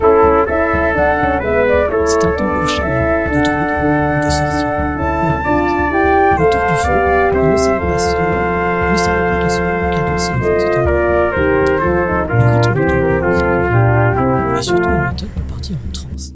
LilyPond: <<
  \new Staff \with { instrumentName = "flute" } { \time 4/4 \tempo 4 = 127 a'4 e''4 fis''4 e''8 d''8 | cis''4 d''4 e''4 fis''4~ | fis''2~ fis''8 a''4.~ | a''8 g''4 f''2 e''8~ |
e''8 f''2.~ f''8~ | f''2 dis''4 d''4 | c''2 ais'4 c''8 ais'8 | a'4 g'2 f'4 | }
  \new Staff \with { instrumentName = "trumpet" } { \time 4/4 e'4 a'2 b'4 | a'1~ | a'2.~ a'8 d''8~ | d''4. c''4 d''4 c''8~ |
c''1~ | c''2. ais'4~ | ais'4 a'4 f'4 g'4 | f'2 e'4 f'4 | }
  \new Staff \with { instrumentName = "horn" } { \time 4/4 cis'4 e'4 d'8 cis'8 b4 | e'4 d'4 e'4 d'4~ | d'2~ d'8 e'4 f'8~ | f'8 g'4 a'4 g'4.~ |
g'8 a'2.~ a'8~ | a'2 f'2 | g'4 f'8 dis'8 d'4 c'4~ | c'4 d'4 c'8 ais8 a4 | }
  \new Staff \with { instrumentName = "tuba" } { \time 4/4 a4 cis'4 d'4 gis4 | a4 b4 cis'4 d'4 | d4. d'4 cis'4 d'8~ | d'8 e'4 a4 b4 c'8~ |
c'8 f2.~ f8~ | f2 a4 ais4 | dis4 f4 ais,4 e4 | f4 ais,4 c4 f4 | }
>>